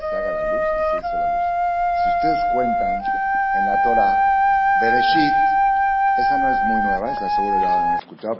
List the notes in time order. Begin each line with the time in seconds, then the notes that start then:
0.00 D#5
1.01 F5
2.99 G5
7.00 G#5